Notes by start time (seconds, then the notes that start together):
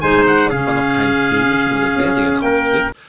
0.00 G#3 D#4 C5 G#5
0.26 F#5
0.49 C#3 C#4 G#4 F5
1.95 C#4
2.41 A#3 A#4 G5